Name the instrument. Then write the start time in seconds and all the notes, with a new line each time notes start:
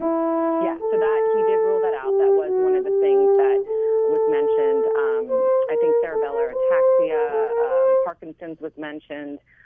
horn
0.00 E4
0.79 A4
2.03 G4
2.43 F#4
2.83 G4
3.66 A4
5.28 C5
5.67 A#4
6.11 A4
6.28 A#4
6.51 C5
7.09 A#4
7.30 A4
7.47 A#4
7.68 C5